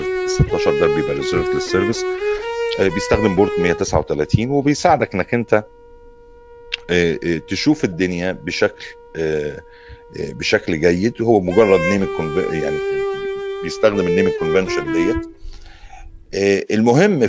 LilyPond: \new Staff \with { instrumentName = "violin" } { \time 4/4 \tempo 4 = 125 fis'4 gis'4. fis'4 f'8 | fis'8 gis'8 ais'4 b'4 gis'4 | ais'1~ | ais'1~ |
ais'1~ | ais'1 | c''4 g'2.~ | g'4 a'4 g'8 f'8 e'4 | }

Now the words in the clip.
ال 16 ده بيبقى reserve لل service. بيستخدم port 139 وبيساعدك إنك أنت تشوف الدنيا بشكل بشكل جيد. هو مجرد name يعني بيستخدم ال name convention ديت. المهم